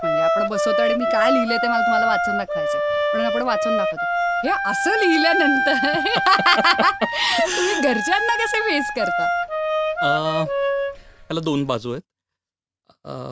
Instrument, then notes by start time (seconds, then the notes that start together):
clarinet
0.00 E5
0.51 D5
0.98 E5
1.46 F5
2.47 D5
3.44 D#5
3.95 F5
4.44 G5
6.99 A#5
7.49 G#5
8.97 F5
9.47 D#5
9.95 F5
10.22 D#5
10.45 C#5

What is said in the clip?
म्हणजे. आपण बसवतो आणि मी काय लिहिले ते मला तुम्हाला वाचून दाखवायचंय. म्हणून आपण वाचून दाखवतो. हे असं लिहिल्यानंतर तुम्ही घरच्यांना कसे फेस करता? अ, ह्याला दोन बाजू आहेत.